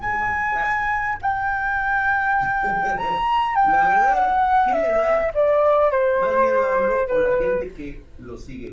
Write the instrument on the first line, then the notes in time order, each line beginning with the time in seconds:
flute
0.00 G#5
1.21 G5
2.97 A#5
3.55 G5
4.14 F#5
4.72 E5
5.34 D5
5.91 C5
7.07 B4